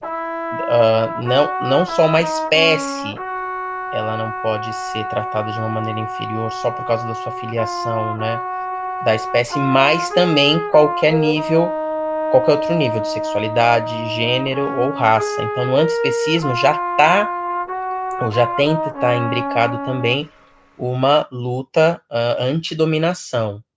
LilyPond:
\new Staff \with { instrumentName = "trombone" } { \time 4/4 \tempo 4 = 95 e'2 fis'4 e'8 dis'8 | cis'4 fis'2.~ | fis'1 | f'4 fis'2 f'4 |
gis'4 f'8 ais8 dis'2~ | dis'2. cis'4 | gis'4 ais'4 f'2 | fis'4 f'8 dis'8 cis'2 | }